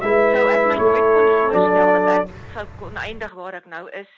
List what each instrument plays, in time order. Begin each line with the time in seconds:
0.00 tuba G#3, trombone E4, horn B4, trumpet E5
0.78 tuba A3, horn A4, trumpet C#5
1.50 tuba F#3, trombone D4, trumpet D5